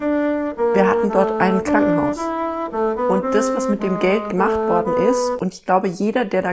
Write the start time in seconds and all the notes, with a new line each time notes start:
0.00 D4
0.57 A#3
1.08 A3
1.65 D4
2.16 E4
2.72 A3
2.95 B3
3.21 C4
3.79 G#3
4.36 A3
4.84 B3